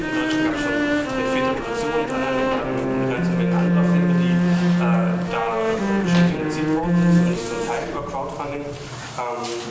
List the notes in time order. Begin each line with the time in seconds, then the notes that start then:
0.00 D#4
0.54 D4
1.04 C4
1.57 A#3
2.08 C4
2.61 C3
3.17 F3
5.26 A#3
5.51 A3
5.78 G3
6.04 F3
6.30 D#3
6.83 F3
7.34 A#3